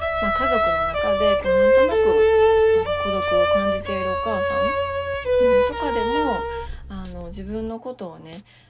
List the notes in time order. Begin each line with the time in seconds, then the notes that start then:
0.00 E5
0.94 D5
1.44 C5
1.90 A4
2.85 D5
3.85 C#5
5.25 B4
5.71 A#4